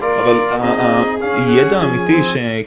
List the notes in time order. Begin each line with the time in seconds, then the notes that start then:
0.00 A#3 F4 A#4 D5
0.59 C4 D#4 G#4 D#5
1.20 C#4 F5
1.47 F#5
1.77 F3 G#5
2.11 C4